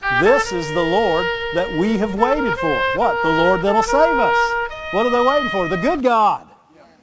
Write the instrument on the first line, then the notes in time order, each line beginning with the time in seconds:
oboe
0.02 G4
0.24 A4
0.44 A#4
2.17 A4
2.35 A#4
2.56 C5
3.00 A#4
3.65 A4
3.87 A#4
4.69 D#5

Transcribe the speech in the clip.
This is the Lord that we have waited for. What? The Lord that'll save us. What are they waiting for? The good God.